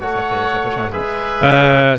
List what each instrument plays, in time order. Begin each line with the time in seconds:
0.00 bassoon A3, trombone F#4, oboe C#5 F#5
0.91 bassoon G#3, trombone G#4, oboe B4 E5